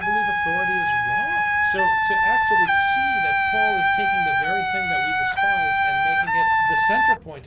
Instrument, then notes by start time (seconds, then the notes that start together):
trumpet
0.00 G#5
1.77 A5
2.67 G5
4.44 F#5
5.36 G5
6.26 A5